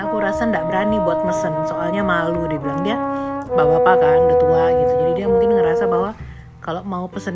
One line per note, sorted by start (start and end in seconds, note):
0.00 2.60 D#4
2.60 3.46 C#4
3.46 5.20 B3
5.20 6.07 A#3